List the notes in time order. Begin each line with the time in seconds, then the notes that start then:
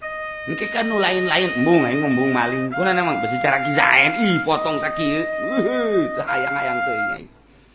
0.01 D#5
2.70 F5
4.50 D#5
6.26 F5